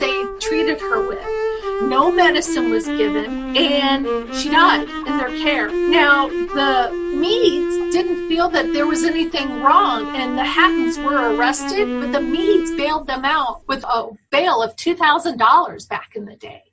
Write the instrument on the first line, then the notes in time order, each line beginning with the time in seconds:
viola
0.00 G4
0.41 A4
0.79 G4
1.23 A4
1.61 G4
2.02 F4
2.46 E4
2.83 D4
3.24 C4
4.03 A#3
4.28 C4
4.45 D4
4.86 D#4
5.05 D4
5.26 D#4
5.70 F4
6.08 D#4
6.30 F4
6.48 G4
6.88 F4
8.50 E4
9.34 D4
10.54 E4
10.94 D4
11.57 C#4
11.76 B3
12.16 E4